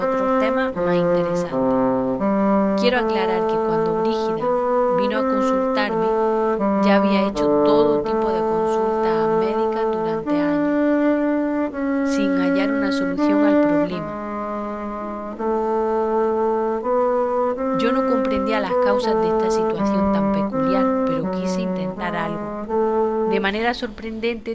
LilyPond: \new Staff \with { instrumentName = "bassoon" } { \time 4/4 \tempo 4 = 82 c'4 f4 c4 g4 | a2 b4 c'4 | a4 g4 d4 a4~ | a2 d'2 |
cis'2 d'4 gis4~ | gis4 a2 b4 | c'4. b8 a4 g4 | c'4 fis4 gis4 a4 | }